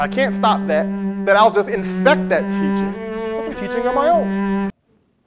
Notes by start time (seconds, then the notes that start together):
0.00 G3
1.75 F#3
2.36 G3
2.93 A3
3.53 B3
4.11 G3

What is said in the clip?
I can't stop that, that I'll just infect that teaching with some teaching of my own.